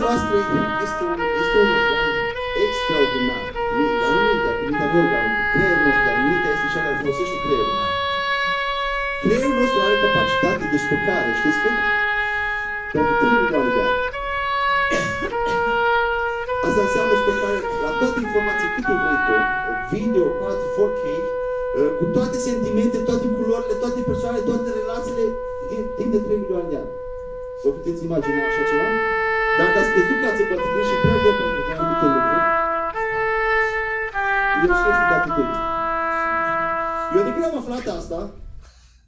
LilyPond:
\new Staff \with { instrumentName = "oboe" } { \time 4/4 \tempo 4 = 51 dis'4 ais'4 b'4 ais'4 | gis'2 cis''2 | c''4 gis'2 ais'8 b'8 | cis''4 ais'4 b'4 ais'8 gis'8 |
fis'4 b'2.~ | b'1 | a'2 b'4 e'4 | a'4 g'8 f'8 e'2 | }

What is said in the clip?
noastră este un, este un organ extraordinar. Mi- Dar nu mintea, că mintea nu e organul, creierul nostru, dar mintea este cea care folosește creierul. Da. Creierul nostru are capacitate de stocare, știți cât? Pentru 3 milioane de ani. Asta înseamnă stocare la toate informații câte vrei tu, video, 4, 4K, uh, cu toate sentimente, toate culorile, toate persoanele, toate relațiile, din- timp de 3 milioane de ani. Vă puteți imagina așa ceva? Dacă ați crezut că ați îmbătrânit și e prea greu pentru voi anumite lucruri, Stau. e o chestie de atitudine. Eu de când am aflat asta,